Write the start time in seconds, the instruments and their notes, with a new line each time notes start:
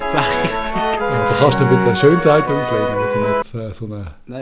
0.00 cello C#4, trombone E4, flute G#4, clarinet C#5
0.25 cello B3
0.48 cello A3, flute A4
0.71 trombone F#4, clarinet D#5
0.96 cello G#3, trombone G#4, flute B4, clarinet F5
1.46 cello F#3, trombone C#4, flute A#4, clarinet F#5
1.94 cello A#3, trombone F#4, flute C#5
2.44 cello B3, flute B4, clarinet D#5
2.94 cello G#3, clarinet B4
3.21 trombone E4